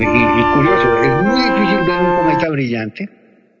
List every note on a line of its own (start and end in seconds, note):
0.00 0.61 D4
0.00 1.24 F4
0.00 1.24 D5
0.00 0.62 A5
0.64 1.23 A#3
0.64 1.86 G5
1.23 1.84 C4
1.23 1.85 E4
1.23 2.44 C5
1.85 2.44 F3
1.85 2.15 F4
1.85 2.44 A5
2.15 2.44 E4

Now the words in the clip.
Y, y curioso, es muy difícil ver un cometa brillante